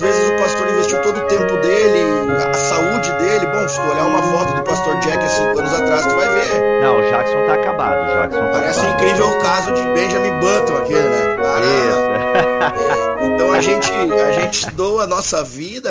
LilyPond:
<<
  \new Staff \with { instrumentName = "trumpet" } { \time 4/4 \tempo 4 = 132 dis''2 f''8 fis''16 dis''4~ dis''16~ | dis''4 f''2.~ | f''16 gis''2 ais''4 gis''8.~ | gis''16 fis''4 f''4 dis''4.~ dis''16~ |
dis''4~ dis''16 f''4 fis''4 gis''8.~ | gis''16 ais''4 dis''2~ dis''8. | e''4 fis''8. e''16 dis''2 | cis''4 dis''4 e''4 dis''4 | }
  \new Staff \with { instrumentName = "horn" } { \time 4/4 c''2 cis''2 | c''4 cis''2.~ | cis''2.~ cis''16 c''8.~ | c''16 ais'4 gis'8 ais'8 c''4.~ c''16~ |
c''4~ c''16 cis''8 c''8 cis''4.~ cis''16~ | cis''4~ cis''16 b'2~ b'8.~ | b'4 cis''4 b'2 | cis''4 gis'4. ais'8 c''4 | }
  \new Staff \with { instrumentName = "trombone" } { \time 4/4 gis'2. ais'4 | gis'1~ | gis'16 f'2 fis'4 dis'8.~ | dis'16 cis'8 dis'8 f'8 g'8 gis'4.~ gis'16~ |
gis'2~ gis'16 cis'4 f'8.~ | f'16 fis'2.~ fis'8. | gis'4 fis'2.~ | fis'8 e'8 dis'4 e'8 fis'8 gis'4 | }
  \new Staff \with { instrumentName = "tuba" } { \time 4/4 gis2 cis'4 fis4 | gis4 cis2.~ | cis8. dis8 f8 cis8 fis8 f8 fis8 gis16~ | gis16 ais8 c'8 cis'4 gis4.~ gis16~ |
gis4~ gis16 cis'4 ais4 b8 ais16~ | ais16 gis8 fis8 b2 ais8. | gis4 ais4 b2 | ais4 c'4 cis'4 gis4 | }
>>